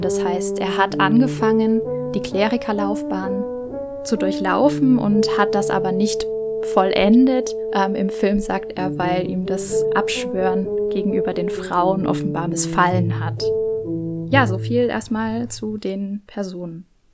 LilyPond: \new Staff \with { instrumentName = "tuba" } { \time 4/4 \tempo 4 = 130 g2 d4 a4 | b4 cis'4 d'4 b4 | cis'4 d'4 d4 a4~ | a1~ |
a2. d8 e8 | fis8 g8 a4 b8 a8 gis4 | a8 gis8 fis8 e8 d4 e4 | a,4 a4 e4 a,4 | }